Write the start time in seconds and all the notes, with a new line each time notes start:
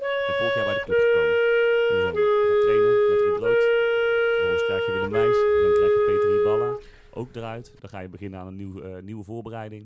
0.00 C#5
0.88 A#4
2.13 G#4
3.40 A#4
5.10 G#4